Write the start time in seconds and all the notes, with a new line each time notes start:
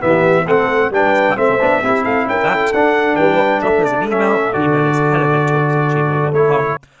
0.00 E3 B3 G4 E5
0.44 A3 C4 A4 F#5
0.90 G3 D4 B4 G5
1.35 A3 C4 C5 E5
1.60 B3 D4
1.81 C4 E4 G4
2.03 A4 F5
2.26 C#4 A#4 G5
2.52 A4
2.72 D4 F#5
3.16 G3 B4 G5
3.61 A3 A4 E5
3.84 D5
4.09 C#4 E5
4.53 D3 F#4 D5
6.31 A3 E4 C#5